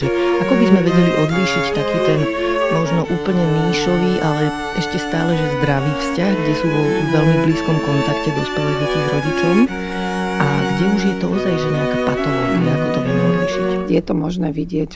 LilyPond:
<<
  \new Staff \with { instrumentName = "violin" } { \time 4/4 \tempo 4 = 138 cis''2 dis''4 f''4 | dis''4 cis''2 fis''4~ | fis''1~ | fis''2.~ fis''16 gis''8.~ |
gis''4~ gis''16 a''2~ a''8.~ | a''16 gis''2 fis''4.~ fis''16~ | fis''2 dis''2 | e''4 dis''4 cis''2 | }
  \new Staff \with { instrumentName = "violin" } { \time 4/4 ais'2 c''4 cis''4 | c''4 cis''4. ais'8 a'4~ | a'1~ | a'16 b'4 cis''4 b'4. a'16~ |
a'16 b'4 cis''2 d''8.~ | d''4~ d''16 cis''4 ais'4.~ ais'16~ | ais'2 fis'2~ | fis'2 gis'4 fis'4 | }
  \new Staff \with { instrumentName = "viola" } { \time 4/4 f'4 fis'2 gis'4~ | gis'8 fis'8 e'8 f'8 g'8 cis'8 d'4~ | d'1~ | d'4~ d'16 cis'4 dis'4 e'8.~ |
e'2.~ e'16 fis'8.~ | fis'4~ fis'16 f'4 cis'4.~ cis'16~ | cis'2 b2 | cis'4 b2 ais4 | }
  \new Staff \with { instrumentName = "cello" } { \time 4/4 ais4 fis4 f8 dis8 cis4 | gis4 a2 d4~ | d2.~ d16 d'8.~ | d'16 b4 ais4 a4 gis8 fis16~ |
fis16 e4 a2 d'8 cis'16~ | cis'16 b4 cis'4 fis4.~ fis16~ | fis2 b,4 b4 | ais4 b4 f4 fis4 | }
>>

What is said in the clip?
Že ako by sme vedeli odlíšiť taký ten možno úplne níšový, ale ešte stále že zdravý vzťah, kde sú vo veľmi blízkom kontakte dospelé deti s rodičom a kde už je to ozaj, že nejaká patológia, mm. ako to vieme odlišiť? Je to možné vidieť